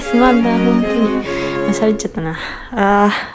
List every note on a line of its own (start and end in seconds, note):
0.00 0.41 C#4
0.00 0.83 C#4
0.00 0.39 G#4
0.00 0.42 F5
0.39 0.83 F#3
0.39 0.80 A#4
0.39 1.24 D#5
0.81 1.24 G#3
0.81 1.23 C4
0.81 1.01 G#4
1.04 1.24 F#4
1.23 2.05 C#3
1.23 2.04 G#3
1.23 2.07 F4
1.23 2.05 C#5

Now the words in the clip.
すまんな、本当に。まあ、喋っちゃったな。ああ、